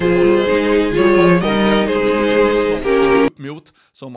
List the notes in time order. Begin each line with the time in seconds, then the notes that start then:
0.00 F3 F4 G#4 C5
0.22 G3
0.47 G#3 D#4
0.92 F4 C#5
0.98 G3
1.18 F3
1.40 G3 D#4 A#4 D#5
1.86 G#3 G#4 C5
2.82 A#3 C#4 G4 A#4